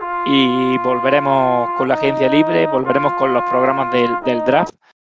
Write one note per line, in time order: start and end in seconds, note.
0.00 1.87 F4
1.89 2.83 D#4
2.85 4.22 F4
4.22 4.69 D#4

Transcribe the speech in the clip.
y volveremos con la agencia libre, volveremos con los programas del, del draft.